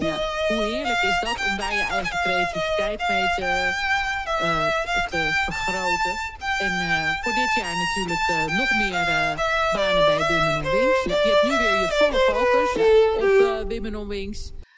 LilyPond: \new Staff \with { instrumentName = "violin" } { \time 4/4 \tempo 4 = 141 dis''2 f''4 ais''16 g''8 ais''16 | gis''8 f''16 gis''16 f''4 dis''4 f''4 | g''2 e''4. f''8 | g''4 a''2 g''4~ |
g''4 a''4 ais''4 a''4 | g''4 f''4 e''4 d''4 | e''4 c''4 d''4 e''4 | d''8 c''8 b'4 a'4 g'4 | }